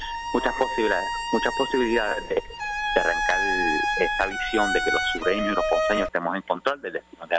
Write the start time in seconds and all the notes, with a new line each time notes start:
0.00 A#5
2.59 G#5
4.31 F#5
5.21 D#5